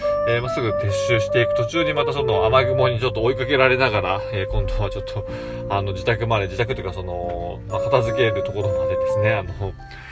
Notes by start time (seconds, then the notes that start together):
0.00 D5
0.44 E5
0.67 D5
0.87 C#5
1.28 D5
1.73 C5
1.95 A#4
2.14 A4
2.59 D5
3.00 C5
7.68 C#5
8.59 C5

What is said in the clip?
えー、まあ、すぐ撤収していく途中にまたその雨雲にちょっと追いかけられながら、えー、今度はちょっと、あの、自宅まで、自宅というかその、まあ、片付けるところまでですね、あの、